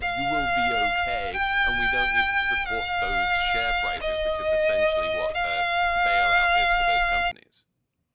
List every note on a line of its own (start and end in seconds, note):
0.02 1.33 F5
1.33 2.65 G5
2.65 3.98 F5
4.01 5.34 D#5
5.34 7.32 F5